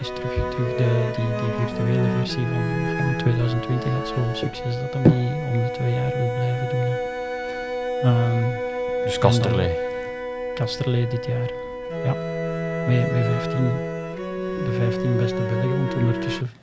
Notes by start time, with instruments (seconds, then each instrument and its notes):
0.00 cello B3, viola F#4, violin B4 D#5
0.58 cello A3
1.14 cello G#3, viola B3
1.71 cello F#3, violin A4
2.27 cello E3, viola E4, violin G#4 G#5
3.38 cello A3, violin C#5 F#5
4.53 cello B3, viola D#4, violin B4
11.89 cello E3, viola G#4, violin E5
14.14 cello F#3, viola F#4, violin C#5
15.30 violin A#4
15.86 viola E4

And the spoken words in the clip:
is terug, terug de, die, die virtuele versie van, van 2020 had zoveel succes dat hem die om de twee jaar wil blijven doen. Hè. Ehm, Dus Kasterlee. Kasterlee dit jaar. Ja, met, met 15, de 15 beste Belgen. Want ondertussen,